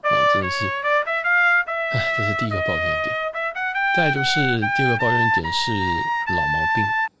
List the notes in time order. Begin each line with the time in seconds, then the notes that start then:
0.03 D5
0.42 C#5
0.83 D5
1.06 E5
1.24 F5
1.67 E5
2.49 D#5
3.33 E5
3.54 F#5
3.74 G5
4.15 F#5
4.61 G5
4.99 A5
5.43 A#5
6.26 A5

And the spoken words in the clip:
啊，真的是。唉，这是第一个抱怨点。再就是第二个抱怨点是老毛病，